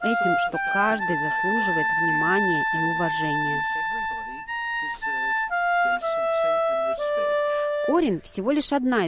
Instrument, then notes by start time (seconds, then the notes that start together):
clarinet
0.00 F5
0.53 G5
0.98 A5
4.47 A#5
5.01 A5
5.49 F5
6.00 E5
6.97 D5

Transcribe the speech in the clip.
этим, что каждый заслуживает внимания и уважения. Корин всего лишь одна